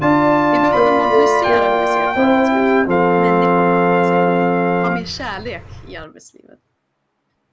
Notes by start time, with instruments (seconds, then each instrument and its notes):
0.00 tuba D4, trombone F4, horn D5, trumpet A5
0.72 tuba A#3, trumpet B5
1.08 tuba A3
1.43 tuba A#3, trumpet G5
2.15 tuba C4, trombone E4, horn C5
2.51 horn G4
2.86 tuba F3, trombone C4, horn A4, trumpet F5